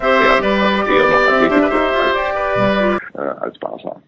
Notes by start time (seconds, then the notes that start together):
0.00 C4 G4 C5 E5
0.41 G3 B4 D5
0.85 B3 D5
1.28 C4 E5
1.49 D4 C5
1.61 B4
1.69 D#4 C5
1.92 F4
2.13 G4 D5
2.35 B4
2.57 G3
2.80 F4